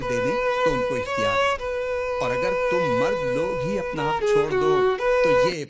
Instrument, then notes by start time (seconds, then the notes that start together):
violin
0.01 B4
1.05 C#5
1.58 B4
3.95 A#4
4.21 G#4
4.50 F#4
4.99 B4